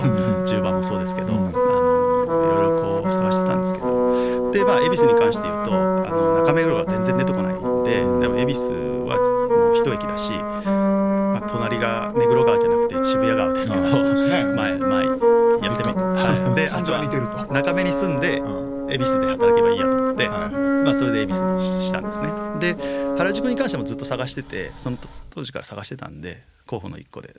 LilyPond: \new Staff \with { instrumentName = "bassoon" } { \time 4/4 \tempo 4 = 79 fis2 b4 e4 | fis4 b,4 b8 ais8 gis8 fis8 | e4 fis4 b,2 | b8 ais8 gis4 g4 gis4 |
ais4 c'4 cis'4. c'8 | ais8 gis8 fis4 gis4 cis4~ | cis4 c'8 ais8 c'8 gis8 cis'4 | fis4 gis4 cis2 | }